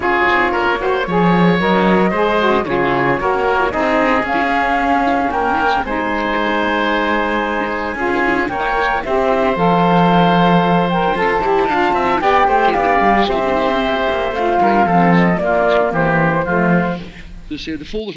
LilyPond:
<<
  \new Staff \with { instrumentName = "flute" } { \time 4/4 \tempo 4 = 113 cis''2. dis''4~ | dis''4 cis''2 dis''4 | f''2 g''4 gis''4~ | gis''1 |
g''4 e''4 f''2~ | f''8 g''8 a''2 g''4 | f''4 e''2 f''4~ | f''8 dis''8 d''4 c''2 | }
  \new Staff \with { instrumentName = "oboe" } { \time 4/4 gis'4 ais'8 c''8 cis''2 | c''4 gis'4 ais'4 gis'4~ | gis'2 ais'4 c''4~ | c''2. gis'4 |
cis''4 c''2.~ | c''2 f''8 e''8 d''8 c''8 | d''4 c''2~ c''8 ais'8 | a'4 f'4 g'4 f'4 | }
  \new Staff \with { instrumentName = "saxophone" } { \time 4/4 f'4. fis'8 gis'4 ais'4 | gis'8 fis'8 f'4 fis'4 dis'4 | cis'2. dis'4~ | dis'2. f'4 |
ais'4 g'4 a'2~ | a'8 ais'8 a'8 g'8 f'4 g'4~ | g'2. f'4 | c'4 ais2 a4 | }
  \new Staff \with { instrumentName = "cello" } { \time 4/4 cis'8 c'8 ais4 f4 fis4 | gis4 cis4 ais4 c'4 | cis'2 ais4 gis4~ | gis2. cis'4 |
ais4 c'4 f2~ | f4 f'8 e'8 d'8 c'8 b8 a8 | b8 g8 c'4. ais8 a8 g8 | f4 ais4 e4 f4 | }
>>